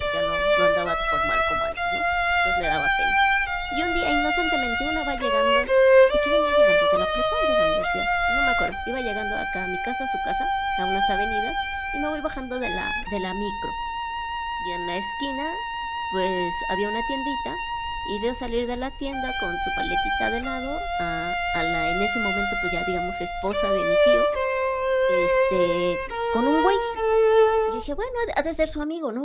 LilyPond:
\new Staff \with { instrumentName = "violin" } { \time 4/4 \tempo 4 = 69 d''4 e''4 f''4 g''4 | f''2 cis''8 c''8 d''4 | dis''4 f''4 g''2~ | g''2~ g''8 gis''8 ais''4~ |
ais''1~ | ais''2 g''4. f''8~ | f''2. d''4 | c''2 ais'4 a'4 | }